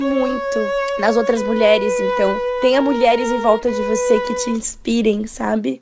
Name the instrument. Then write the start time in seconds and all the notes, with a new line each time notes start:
violin
0.00 C#5
1.35 B4
2.71 A#4
3.66 B4